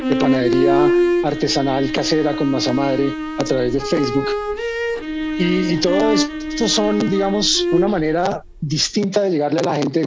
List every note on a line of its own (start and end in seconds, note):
0.00 0.41 C4
0.41 1.24 F4
1.27 3.77 D#4
3.78 4.58 G#4
4.58 4.99 A#4
5.01 5.84 D#4
5.87 6.28 D4
6.28 7.53 D#4
7.54 7.96 F4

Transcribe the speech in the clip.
de panadería artesanal casera con masa madre a través de Facebook. Y, y, todo esto son, digamos, una manera distinta de llegarle a la gente, de